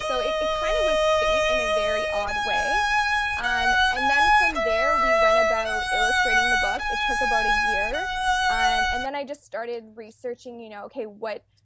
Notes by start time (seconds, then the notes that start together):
0.00 D#5
2.27 G#5
3.43 F#5
3.95 G#5
4.55 E5
5.64 F#5
6.78 G#5
7.93 F#5